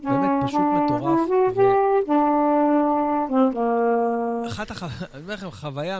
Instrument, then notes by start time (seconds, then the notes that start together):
saxophone
0.00 C#4
0.50 D4
1.01 E4
1.27 F#4
1.52 G4
2.04 D4
3.29 C4
3.52 A#3